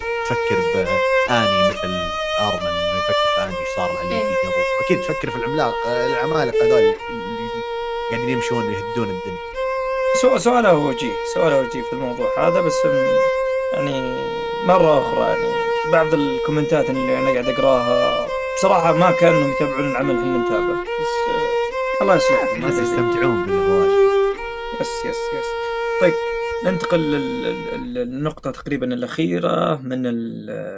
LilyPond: \new Staff \with { instrumentName = "violin" } { \time 4/4 \tempo 4 = 69 ais'4 c''8 d''8 dis''4 d''4 | c''2 ais'4. a'8 | ais'2. c''4 | ais'2 c''2 |
ais'2.~ ais'8 c''8 | d''4 c''2 f'4 | ais'4 c''4 f'4 g'4 | ais'1 | }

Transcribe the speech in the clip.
تفكر بآني مثل آرمن إنه يفكر في آني إيش صار لها اللي إيه. في القبو أكيد تفكر في العملاق العمالقة هذول اللي قاعدين يمشون ويهدون الدنيا سؤال سؤاله وجيه سؤاله وجيه في الموضوع هذا بس م- يعني مرة أخرى يعني بعض الكومنتات اللي أنا قاعد أقراها بصراحة ما كانوا يتابعون العمل إحنا نتابعه بس آه، الله لا، يصلحهم في ناس هذا اللي- يستمتعون بالهواش يعني. yes yes yes. طيب ننتقل لل- لل- للنقطة تقريبا الأخيرة من ال-